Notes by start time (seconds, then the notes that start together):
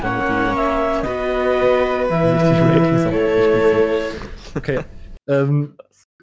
0.00 A#3 C#4 C#5 F#5
0.55 E5
1.02 B3 F#4 B4 D#5
2.09 E3 E4 E5
3.10 A3 A4 C#5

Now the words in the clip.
damit die, damit die. Ratings auch ordentlich gut sind. Okay. ähm,